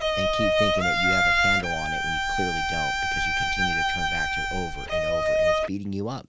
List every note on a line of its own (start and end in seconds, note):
0.00 0.80 D#5
0.80 1.61 F5
1.63 4.87 G5
4.89 5.68 D#5